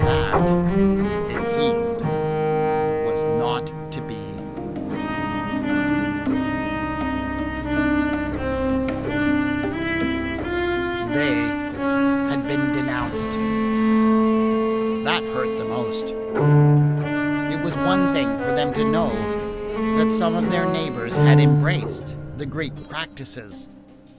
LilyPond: \new Staff \with { instrumentName = "double bass" } { \time 4/4 \tempo 4 = 88 dis8 f8 g8 gis8 ais4 dis4~ | dis2.~ dis16 dis'8.~ | dis'16 d'4 dis'2 d'8.~ | d'16 c'4 d'4 e'4 f'8.~ |
f'16 d'4 cis'4 d'4 a8.~ | a1 | d4 d'4 cis'4 b8 a8 | gis4 a4 fis4 d4 | }